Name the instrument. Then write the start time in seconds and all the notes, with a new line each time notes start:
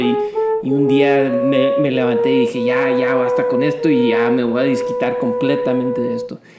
horn
0.00 G#4
0.32 A4
0.67 G#4
1.26 C#5
1.91 A#4
2.52 B4
3.78 A#4
4.44 B4